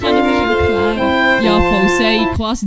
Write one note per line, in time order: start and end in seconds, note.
0.00 0.46 D4
0.00 0.95 F4
0.00 0.23 A4
0.00 0.94 F5
0.23 0.47 A#4
0.46 0.93 A3
0.46 2.36 C5
0.94 1.41 C4
0.94 1.40 E4
0.94 1.43 G5
1.40 1.87 F3
1.40 2.11 F4
1.40 2.36 A5
1.87 2.34 F4
2.13 2.36 E4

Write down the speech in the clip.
kann es erst erklären. ja, voll. Sie haben quasi